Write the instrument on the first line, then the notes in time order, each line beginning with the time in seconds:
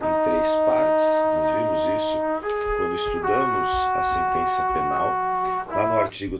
trombone
0.01 D#4
2.42 G#4
3.23 F#4
5.70 E4